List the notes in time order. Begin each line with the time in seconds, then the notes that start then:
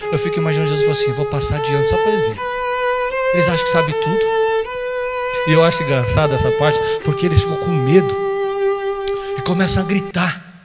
0.00 G#4
1.54 A4
2.37 B4
3.11 C5
3.49 B4
3.90 A4
4.64 B4
6.22 A4
7.02 G4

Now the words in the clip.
Eu fico imaginando Jesus falou assim: vou passar adiante só para eles verem. Eles acham que sabe tudo. E eu acho engraçado essa parte, porque eles ficam com medo e começam a gritar.